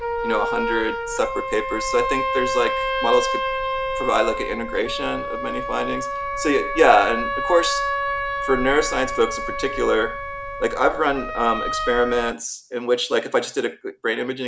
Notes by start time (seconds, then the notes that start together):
0.00 A#4
1.21 C5
4.83 C#5
11.15 D#5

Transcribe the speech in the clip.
you know, a hundred separate papers. So I think there's like models could provide like an integration of many findings. So yeah, and of course for neuroscience folks in particular, like I've run um, experiments in which like if I just did a brain imaging